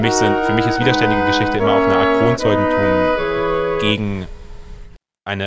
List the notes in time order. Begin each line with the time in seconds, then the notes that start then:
0.00 D#4 F#4 A#4 F#5
0.41 E4
0.78 G#3 D#4 B4
1.57 A#3 C#4 C#5 E5
2.38 B3 D#4 B4 D#5
3.15 E3 G#4 C#5